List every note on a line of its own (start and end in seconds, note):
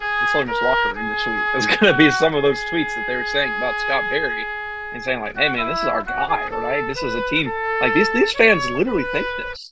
0.00 0.45 G#4
0.47 0.93 A#4
0.95 1.86 G#4
1.86 2.32 F#4
2.33 5.34 G#4
5.34 5.57 F#4
5.57 6.03 E4
6.06 6.28 F#4
6.28 6.50 G#4
6.50 6.95 A4
6.95 7.42 B4
7.44 8.34 A4
8.34 8.80 C#5
8.86 9.56 B4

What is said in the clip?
the Southern Miss locker room this week. It's going to be some of those tweets that they were saying about Scott Berry and saying like, "Hey, man, this is our guy, right? This is a team Like these these fans literally think this.